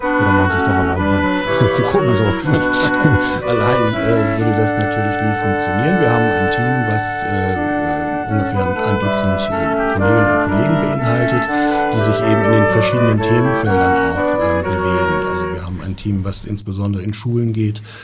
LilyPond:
<<
  \new Staff \with { instrumentName = "flute" } { \time 4/4 \tempo 4 = 123 b'4 fis'4 b'4 cis''4~ | cis''4 b'2 d''4 | e''4 fis''2.~ | fis''1~ |
fis''2~ fis''8 e''4.~ | e''8 d''4 e''2 fis''8~ | fis''8 e''4 d''4. cis''4 | fis''4 d''4 cis''2 | }
  \new Staff \with { instrumentName = "oboe" } { \time 4/4 fis'2 b'2 | ais'4 fis'2 b'4~ | b'8 a'2.~ a'8~ | a'1~ |
a'4. b'2 a'8 | g'8 f'4 ais'4 a'4. | b'4 a'4. b'8 a'8 g'8 | fis'4. gis'8 ais'2 | }
  \new Staff \with { instrumentName = "clarinet" } { \time 4/4 d'4 cis'4 d'4 g'4 | fis'8 e'8 d'2 fis'4 | e'4 d'2.~ | d'1~ |
d'2.~ d'8 cis'8~ | cis'8 d'2 cis'4 d'8~ | d'8 g'4. fis'4 e'4 | cis'4 d'8 e'8 fis'2 | }
  \new Staff \with { instrumentName = "bassoon" } { \time 4/4 b4 a4 g8 fis8 e4 | fis4 b,2 b4 | cis'4 d'2 d4~ | d2.~ d8 d'8~ |
d'4 cis'8 b8 a8 g4 a8~ | a8 ais8 a8 g4 a4 d8~ | d4 cis8 d8 fis8 gis8 a4 | ais4 b4 fis2 | }
>>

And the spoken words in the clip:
Oder machen Sie es doch allein? Nein, Nein wir gucken so. allein äh, würde das natürlich nie funktionieren. Wir haben ein Team, was äh, ungefähr ein Dutzend äh, Kolleginnen und Kollegen beinhaltet, die sich eben in den verschiedenen Themenfeldern auch ähm, bewegen. Also wir haben ein Team, was insbesondere in Schulen geht,